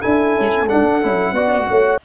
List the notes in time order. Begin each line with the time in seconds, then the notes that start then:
0.00 D4 E4 A4 G#5
0.35 C#4
0.68 D4 F#5
1.02 C#4 E4
1.32 B3 F#4 D5
1.69 A3 C#5